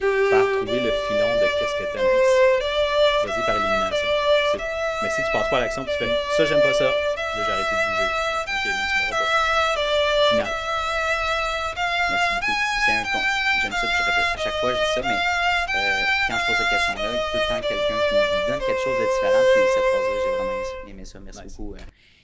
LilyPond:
\new Staff \with { instrumentName = "violin" } { \time 4/4 \tempo 4 = 92 g'4 d''2 c''4 | d''4 e''4 d''4 e''4~ | e''4 d''2 e''4~ | e''4 g''4 e''4 d''4 |
e''2 f''4 gis''4 | g''4 f''4 dis''4 f''4 | g''4 f''4 dis''4 d''4~ | d''8 c''2.~ c''8 | }